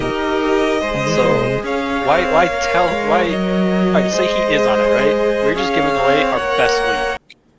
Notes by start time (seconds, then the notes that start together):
0.00 D#4 G4 A#4 D#5
0.80 G#3 G#4 C5
1.63 C#4 C#5 F5
2.05 C4
2.47 A#3 A#4
2.89 G#3
3.28 F#3 D#5
4.10 G#3 G#4 C5
5.54 C#4 C#5 F5
5.95 C4
6.36 A#3 A#4 F#5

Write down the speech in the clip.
right. I guess So- you're right. Why why tell why? All right, say he is on it, right? We're just giving away our best lead.